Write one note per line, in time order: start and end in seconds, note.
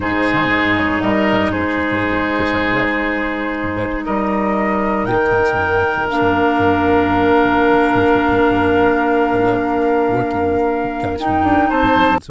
0.00 0.49 G#2
0.00 6.09 D#4
0.00 1.02 G#4
0.00 0.75 C5
0.49 1.00 G#3
0.76 1.01 C#5
1.01 1.52 G3
1.01 1.51 A#4
1.01 1.51 D#5
1.51 4.07 G#3
1.51 4.05 G#4
1.51 4.04 C5
4.04 5.09 G3
4.04 11.68 A#4
4.04 5.05 D#5
5.05 6.10 D#3
5.05 6.07 G5
6.09 11.18 A#3
6.09 11.18 D4
6.09 11.18 F5
11.18 11.43 D#4
11.18 12.18 D#4
11.18 11.70 G5
11.43 11.69 D4
11.69 12.18 C4
11.69 12.18 C5
11.69 12.18 A5